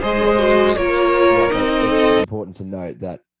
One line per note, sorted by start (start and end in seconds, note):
0.00 0.76 G#3
0.00 0.38 G#4
0.00 0.75 C5
0.00 0.76 D#5
0.38 0.75 F#4
0.76 1.51 A#3
0.76 1.49 F4
0.76 1.89 A#4
0.76 1.51 C#5
1.49 2.24 C4
1.49 2.24 D#4
1.49 2.24 D#5
1.89 2.24 A4